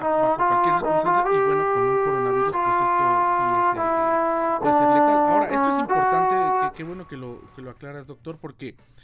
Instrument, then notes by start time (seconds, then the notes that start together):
trombone
0.00 D#4
0.39 F4
0.84 D#4
1.05 F4
1.25 G4
2.53 F4
3.76 E4
4.63 D4
5.48 C#4
5.88 F#4